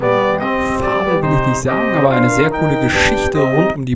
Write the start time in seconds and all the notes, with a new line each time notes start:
0.00 G3 B3 G4 D5
0.39 C4 D#5
0.82 G3 D5
1.04 B3
1.21 C3 D#4 C5
1.66 C4 G4 C5 D#5
2.09 D4 F4 F5
2.28 A#4
2.50 D#4 G5
2.92 B3 D4 G4
3.32 C4 D#5
3.55 D#4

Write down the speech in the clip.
ähm, ja, Fabel will ich nicht sagen, aber eine sehr coole Geschichte rund um die